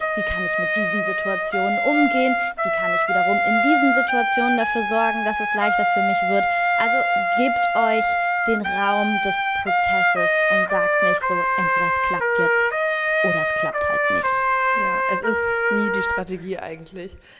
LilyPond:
\new Staff \with { instrumentName = "trumpet" } { \time 4/4 \tempo 4 = 118 dis''2. f''4~ | f''4 e''4 f''2 | g''4 gis''2 f''4~ | f''1~ |
f''4 g''2 f''4 | dis''4 d''4 c''2 | ais'4 dis''2 d''4 | c''2 ais'2 | }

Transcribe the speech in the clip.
Wie kann ich mit diesen Situationen umgehen? Wie kann ich wiederum in diesen Situationen dafür sorgen, dass es leichter für mich wird? Also gebt euch den Raum des Prozesses und sagt nicht so, entweder es klappt jetzt oder es klappt halt nicht. Ja, es ist nie die Strategie eigentlich.